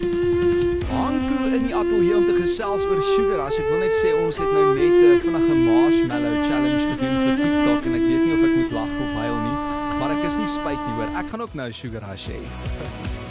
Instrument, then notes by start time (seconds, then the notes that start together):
viola
0.00 F4
0.87 C4
1.70 F4
2.61 G4
3.45 A4
4.37 G4
4.77 F4
5.22 E4
6.10 D4
6.98 C4
7.37 D4
7.84 E4
8.70 D4